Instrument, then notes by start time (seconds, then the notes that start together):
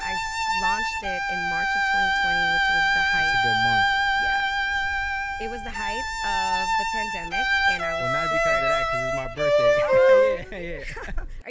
violin
0.00 A5
1.02 G5
5.73 A5
7.30 G5
7.78 E5
9.37 D5
9.87 C5